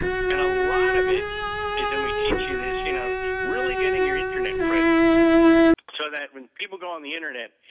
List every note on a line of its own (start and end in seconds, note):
0.02 1.14 F#4
1.14 2.30 G#4
2.33 4.60 F#4
4.60 5.74 E4